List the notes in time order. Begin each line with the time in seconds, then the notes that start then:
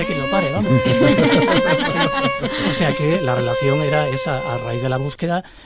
0.00 C#5
0.62 C5
1.20 A#4
1.50 C5
1.82 C#5
2.41 C5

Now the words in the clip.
hay quien lo pare, vamos. O sea que la relación era esa, a raíz de la búsqueda,